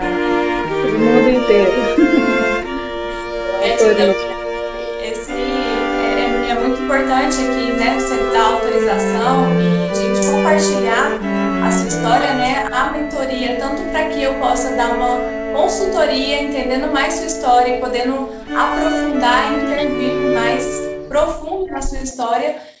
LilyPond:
<<
  \new Staff \with { instrumentName = "violin" } { \time 4/4 \tempo 4 = 91 ais'4. c''8 d''8 dis''8 f''4 | d''1 | f''2 e''2~ | e''2 d''2~ |
d''4 e''4 fis''4 e''4~ | e''1~ | e''1 | fis''4 e''4 d''2 | }
  \new Staff \with { instrumentName = "violin" } { \time 4/4 f'4 g'8 a'8 ais'4 c''4 | ais'1 | g'1 | c''2. b'4~ |
b'4 a'2.~ | a'1~ | a'1~ | a'1 | }
  \new Staff \with { instrumentName = "viola" } { \time 4/4 d'4 dis'4 f'2~ | f'1 | d'2 c'2 | g'4 a'2 g'4~ |
g'4 cis'4 d'4 cis'4~ | cis'1~ | cis'1 | d'4. cis'8 fis'2 | }
  \new Staff \with { instrumentName = "cello" } { \time 4/4 ais4 dis4 ais4 a4 | ais1 | b2 c'2~ | c'8 b8 a8 g8 f4 g4~ |
g8 a8 g8 fis8 e8 d8 a4~ | a1~ | a1 | d'4 a4 d2 | }
>>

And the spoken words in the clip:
o mundo inteiro. Esse é, é, é, muito importante aqui, né, você dar autorização e a gente compartilhar a sua história, né, a mentoria, tanto para que eu possa dar uma consultoria, entendendo mais sua história e podendo aprofundar e intervir mais profundo na sua história,